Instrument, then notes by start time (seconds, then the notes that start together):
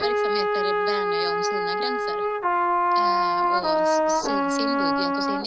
trombone
0.00 G#4
2.42 F4
3.63 D#4
4.25 C#4